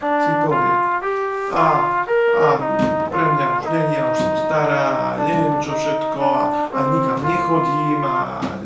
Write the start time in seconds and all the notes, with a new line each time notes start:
0.01 D4
0.51 F4
1.02 G4
1.56 F4
2.07 A#4
2.59 D#4
3.11 F4
3.64 D#4
5.16 D4
5.67 D#4
6.18 D4
6.71 C4
7.22 F4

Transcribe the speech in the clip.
si povie, a, a pre mňa už není, ja už som stará a neviem čo všetko a, a nikam nechodím a